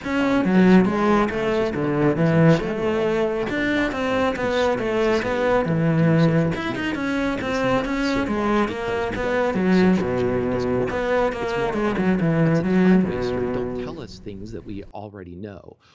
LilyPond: \new Staff \with { instrumentName = "cello" } { \time 4/4 \tempo 4 = 138 cis'4 fis4 gis4 a4 | d4 e4 a2 | d'4 c'4 b4 a4 | b4 e2 e'8 dis'8 |
cis'4 c'4 cis'4 gis4 | ais4 b4 fis4 b,4~ | b,4 b4 ais4 gis8 fis8 | e4 fis4 b,2 | }